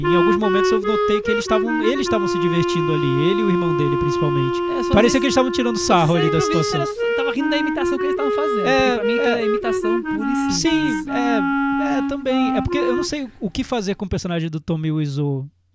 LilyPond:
\new Staff \with { instrumentName = "clarinet" } { \time 4/4 \tempo 4 = 147 f'4 fis'4 gis'4 ais'8 fis'8 | dis'8 f'16 fis'16 f'2.~ | f'1~ | f'2. gis'4~ |
gis'4 ais'4 dis'4 f'8 fis'8 | gis'2 ais'4 gis'8 fis'8 | f'8 dis'8 cis'4 dis'4 cis'4~ | cis'2 c'4 f'4 | }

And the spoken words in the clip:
Em alguns momentos eu notei que eles estavam eles estavam se divertindo ali, ele e o irmão dele principalmente. É, Parecia que eles estavam tirando sarro ali da situação. era- tava rindo da imitação que eles estavam fazendo. É, porque pra mim é. é imitação pura e Sim, simples. é, é também. É porque eu não sei o que fazer com o personagem do Tommy Wiseau.